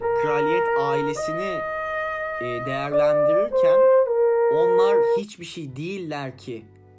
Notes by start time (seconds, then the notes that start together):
0.00 A#4
1.16 D#5
2.91 D5
3.51 C5
4.06 A#4